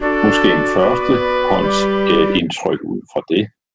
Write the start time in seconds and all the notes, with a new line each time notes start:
0.00 D4 F#4 A4 D5
0.80 B3 B4
1.59 G3 G4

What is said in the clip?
måske en førstehånds øh, indtryk ud fra det,